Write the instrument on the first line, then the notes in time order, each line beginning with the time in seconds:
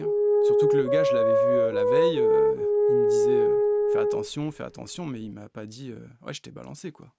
horn
0.00 G#4
0.85 C#5
1.71 B4
2.14 A4
2.56 G#4